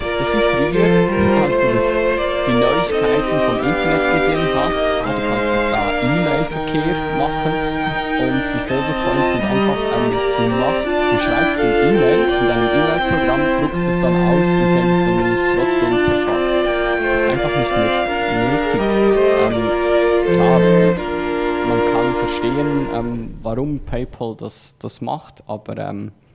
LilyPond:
<<
  \new Staff \with { instrumentName = "violin" } { \time 4/4 \tempo 4 = 83 d''4 c''2 d''4 | dis''4 f''4 dis''4 f''4~ | f''4 g''2. | a''4 ais''2 a''8 g''8 |
f''8 g''2~ g''8 a''4~ | a''2. g''4 | f''2 dis''4 d''4 | c''4 ais'2. | }
  \new Staff \with { instrumentName = "violin" } { \time 4/4 ais'4 a'8 ais'8 c''4. ais'8 | a'8 g'2~ g'8 c''4 | ais'1 | dis''2 d''2 |
a'4 d''4 c''2~ | c''2 d''4. c''8 | d''4 ais'4. c''8 ais'4 | a'4 f'2. | }
  \new Staff \with { instrumentName = "viola" } { \time 4/4 f'1 | dis'4 d'4 dis'2 | d'4 dis'2.~ | dis'8 f'8 g'2 f'8 e'8 |
f'2 e'4 f'4~ | f'1~ | f'4. g'16 gis'16 g'4 f'4~ | f'8 dis'8 d'2. | }
  \new Staff \with { instrumentName = "cello" } { \time 4/4 ais4 f8 g8 a4 ais4 | c'4 b4 c'8 ais8 gis4 | ais4 dis2 dis'8 d'8 | c'4 g8 a8 ais8 c'8 d'4~ |
d'8 c'8 ais4 c'4 f4~ | f4 f'8 e'8 d'8 c'8 ais8 a8 | ais8 c'8 d'4 g8 a8 ais4 | f4 ais2. | }
>>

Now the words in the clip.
dass wie früher, also das die Neuigkeiten vom Internet gesehen hast, ah, du kannst jetzt da E-Mail-Verkehr machen und die Stablecoins sind einfach, ähm, du machst, du schreibst ein E-Mail in deinem E-Mail-Programm, druckst es dann aus und sendest dann es trotzdem per Fax. Es ist einfach nicht mehr nötig. Ähm, klar, man kann verstehen, ähm, warum PayPal das, das macht, aber ähm,